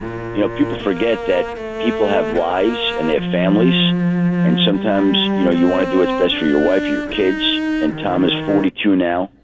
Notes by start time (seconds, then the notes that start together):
0.00 A#2
0.80 A#3
1.56 A3
2.38 A#3
3.17 F3
4.73 G3
5.52 C4
6.29 D4
7.12 D#4
7.92 D#3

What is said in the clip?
You know, people forget that people have lives and they have families. And sometimes, you know, you want to do what's best for your wife or your kids. And Tom is 42 now.